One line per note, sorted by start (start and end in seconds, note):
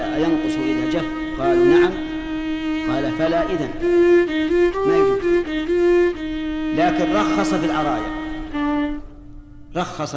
0.00 1.42 D#4
1.42 1.90 F4
1.90 3.79 D#4
3.81 4.28 F4
4.28 4.49 D#4
4.49 4.72 F4
4.73 5.20 G4
5.21 5.45 F4
5.45 5.66 D#4
5.66 6.14 F4
6.14 8.50 D#4
8.52 8.99 D4